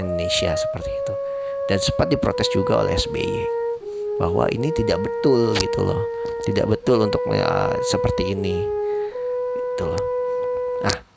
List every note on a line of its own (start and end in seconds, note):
0.00 0.76 D#5
0.78 2.29 C#5
2.29 3.03 B4
3.03 3.79 A#4
3.81 4.55 G#4
4.55 6.83 A#4
6.83 8.34 B4
8.34 9.10 G#4
9.11 11.01 B4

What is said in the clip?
Indonesia seperti itu. Dan sempat diprotes juga oleh SBY bahwa ini tidak betul gitu loh. Tidak betul untuk ya, seperti ini. Gitu loh. Nah